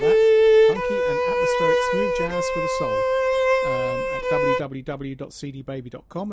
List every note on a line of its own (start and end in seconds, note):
0.00 0.75 A4
0.75 2.29 B4
2.30 4.22 C5
4.22 4.60 B4